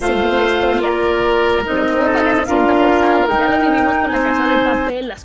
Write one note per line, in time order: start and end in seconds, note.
0.00 0.82 A3
0.00 1.64 F4
0.00 0.82 C5
0.00 0.81 F5
0.81 1.64 A#3
0.81 2.05 A#4
0.81 1.63 D5
1.64 2.47 C4
1.64 2.46 D#4
1.64 2.45 D#5
2.05 2.46 A4
2.45 3.26 D4
2.45 3.29 F4
2.45 4.11 A#4
2.45 3.27 F5
3.26 4.08 D#4
3.26 4.90 D#4
3.26 4.07 G5
4.07 4.90 C4
4.07 4.90 C5
4.07 4.89 G#5